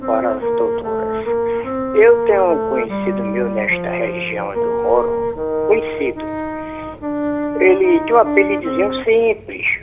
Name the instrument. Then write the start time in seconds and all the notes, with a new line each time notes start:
bassoon
0.00 C4
0.40 A#3
0.82 A3
1.23 A#3
1.63 C4
2.04 A#3
2.46 A3
2.88 G3
3.68 F3
4.53 A#3
5.34 D#3
6.14 D#4
7.00 D4
7.81 D#4
8.23 D4
8.62 C4